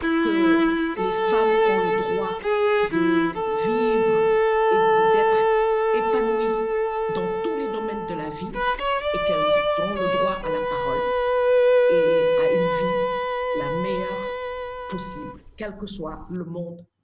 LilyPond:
\new Staff \with { instrumentName = "violin" } { \time 4/4 \tempo 4 = 125 e'2 a'2~ | a'4 gis'4 e'4 a'4~ | a'1~ | a'1~ |
a'4.~ a'16 b'8 cis''8 d''4~ d''16~ | d''8. cis''4 b'2~ b'16~ | b'1~ | b'1 | }